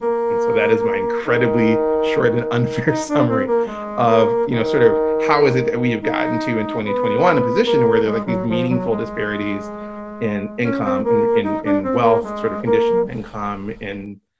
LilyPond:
\new Staff \with { instrumentName = "bassoon" } { \time 4/4 \tempo 4 = 147 ais2. dis4~ | dis2. dis'8 d'8 | c'8 ais8 gis4 ais4 dis4~ | dis2~ dis8. dis'4~ dis'16~ |
dis'8. b2 ais4 gis16~ | gis16 fis8 f8 fis8 gis2~ gis16~ | gis2 cis'8 c'8 ais4 | dis'8 d'8 c'8 ais8 gis4 ais4 | }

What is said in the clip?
And so that is my incredibly short and unfair summary of, you know, sort of how is it that we have gotten to in 2021 a position where there are like these meaningful disparities in income and in, in, in, wealth, sort of condition on income and